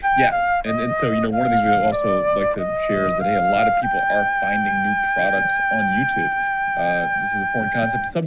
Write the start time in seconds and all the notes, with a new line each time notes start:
0.02 G5
0.31 F5
0.64 D#5
1.31 F5
1.91 D5
2.56 D#5
3.19 F5
3.82 G5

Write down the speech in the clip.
Yeah. And, and so, you know, one of the things we also like to share is that, hey, a lot of people are finding new products on YouTube. Uh, this is a foreign concept to some